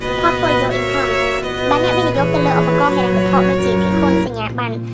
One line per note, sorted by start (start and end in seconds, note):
0.00 0.73 B3
0.00 2.13 F#4
0.00 0.69 B4
0.00 0.71 D#5
0.69 1.43 A#3
0.69 1.41 C#5
0.69 1.42 E5
1.41 2.14 B3
1.41 3.56 B4
1.41 2.14 D#5
2.13 2.87 E3
2.13 2.84 G#4
2.13 4.28 C#5
2.86 3.58 F#3
2.86 3.92 F#4
3.57 4.28 F#2
3.57 4.28 A#4
3.92 4.27 E4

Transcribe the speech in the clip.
portfolio income បើអ្នកវិនិយោគទៅលើឧបករណ៍ហិរញ្ញវត្ថុដូចជាភាគហ៊ុនសញ្ញាប័ណ្ណ